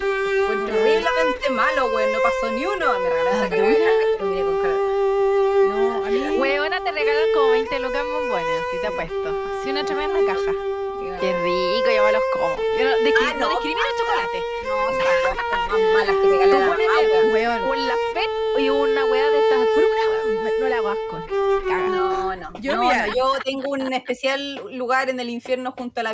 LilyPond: \new Staff \with { instrumentName = "violin" } { \time 4/4 \tempo 4 = 86 g'4 a'8 b'8 c''2 | b'4 a'4 g'2~ | g'2 a'4 b'4~ | b'4 g'2. |
c''2 a'4 ais'4~ | ais'4 c''4 ais'8 a'8 g'4 | a'4 ais'4 a'2~ | a'2~ a'8 g'8 fis'4 | }